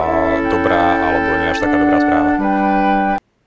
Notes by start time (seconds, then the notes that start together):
0.00 C#4 E4 A4 E5
0.43 G5
1.59 D4 F#5
2.37 G3 B4 G5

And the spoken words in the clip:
dobrá alebo nie až taká dobrá správa